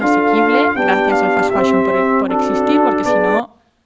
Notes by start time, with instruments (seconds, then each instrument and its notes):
0.00 tuba D4, trombone F4, horn A4, trumpet F5
0.75 tuba B3, trombone D4, horn G4, trumpet G5
1.11 trumpet F5
1.49 trombone C4, tuba C4, trumpet E5
2.26 trombone D4, horn F#4, trumpet A4
2.65 tuba D4
3.05 tuba B3, horn G#4, trumpet D5